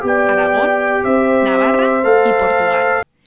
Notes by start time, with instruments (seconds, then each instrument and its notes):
0.00 tuba B3, trombone G4, trumpet G5
0.07 horn D5
1.03 tuba C4, horn C5, trumpet E5
2.03 tuba A3, trombone A4, trumpet F5